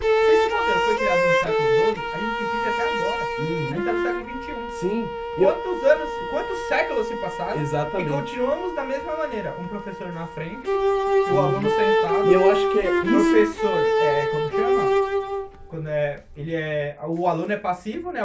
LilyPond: \new Staff \with { instrumentName = "violin" } { \time 4/4 \tempo 4 = 124 a'4 ais'4 c''4 a'4 | ais'2.~ ais'8. f'16~ | f'8. ais'2.~ ais'16~ | ais'1~ |
ais'1~ | ais'2 g'2 | a'4 g'4. f'8 e'4 | a'2 g'2 | }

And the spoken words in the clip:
se esse modelo foi criado no século XII, a gente vive até agora. Uhum. A gente tá no século XXI. Sim, e eu- Quantos anos, quantos séculos se passaram? exatamente. E continuamos da mesma maneira. Um professor na frente e o Uhum. aluno sentado. E eu acho que é isso. Professor, é, como chama? Quando é, ele é, o aluno é passivo, né?